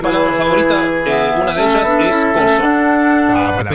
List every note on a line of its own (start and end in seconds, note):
0.00 1.56 E3
0.00 1.03 E4
0.00 1.56 G#4
0.00 1.05 B4
1.05 1.55 B3
1.05 2.59 E5
1.55 1.82 A3
1.55 1.81 C#4
1.55 3.37 A4
1.82 2.08 B3
1.82 2.09 D4
2.08 2.34 C#4
2.08 2.34 E4
2.34 2.60 A3
2.34 2.59 C#4
2.59 3.61 D4
2.59 3.61 F#5
3.37 3.61 B4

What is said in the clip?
palabra favorita, eh, una de ellas es coso. Ah, palabrón.